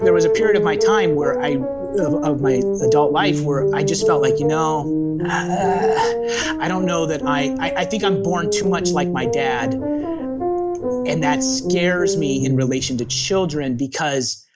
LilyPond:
\new Staff \with { instrumentName = "tuba" } { \time 4/4 \tempo 4 = 150 a4 gis4 a4 b4 | cis'4 d'4 g4 a4 | d4 g4 a4 ais4 | dis4 f4 g8 a8 ais4 |
dis'4 cis'4 c'4 cis'4 | g4 gis8 g8 f4 ais4 | c'8 d'8 e'8 c'8 f'4 b4 | c'4 f4 g4 c4 | }